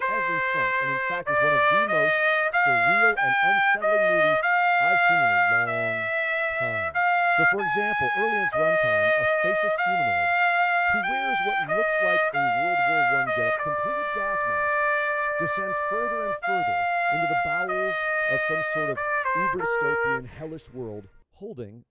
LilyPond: \new Staff \with { instrumentName = "trumpet" } { \time 4/4 \tempo 4 = 95 c''2 d''4 dis''4 | f''4 g''4 dis''4 f''4~ | f''4 e''2 f''4 | gis''4. dis''2 f''8~ |
f''4. g''4 dis''4 f''8~ | f''4 dis''8 d''2~ d''8~ | d''2 f''2 | dis''2 d''8 c''8 ais'4 | }